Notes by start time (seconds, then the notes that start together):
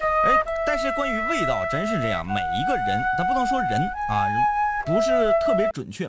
0.00 D#5
0.45 E5
2.27 F#5
3.93 G#5
4.84 E5